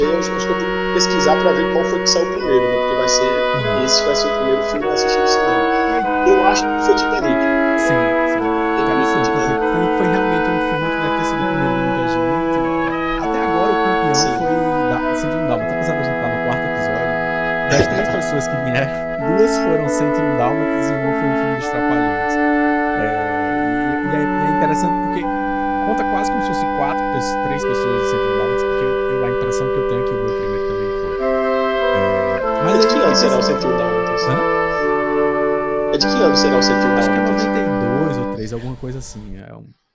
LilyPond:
<<
  \new Staff \with { instrumentName = "flute" } { \time 4/4 \tempo 4 = 50 cis''2 dis''4 e''4 | fis''2 e''4 fis''4~ | fis''4 gis''2 fis''4~ | fis''8 e''2.~ e''8~ |
e''2 fis''2 | a''4 g''2 d''4~ | d''2 e''4 c''4 | d''2 b'2 | }
  \new Staff \with { instrumentName = "oboe" } { \time 4/4 ais'2 b'2 | cis''4 b'8 ais'8 gis'4 cis''4 | b'2~ b'8 cis''16 dis''16 cis''4 | b'4 gis'2. |
a'1~ | a'4 b'2.~ | b'2 c''4 e'4 | a'2 g'2 | }
  \new Staff \with { instrumentName = "clarinet" } { \time 4/4 fis'2. gis'4 | fis'8 e'8 dis'4 e'2 | dis'4 e'2. | dis'4 b2. |
cis'8 d'8 e'8 cis'8 d'2~ | d'2. g'4~ | g'2. a'4~ | a'4 fis'4 d'2 | }
  \new Staff \with { instrumentName = "bassoon" } { \time 4/4 fis2 b4 gis4 | dis4 gis4 cis'8 b8 a4~ | a4 gis8 fis8 e4 a4 | b4 e2. |
a8 b8 cis'8 a8 d'2 | fis4 g2.~ | g2 c'8 b8 a8 g8 | f8 e8 d4 g2 | }
>>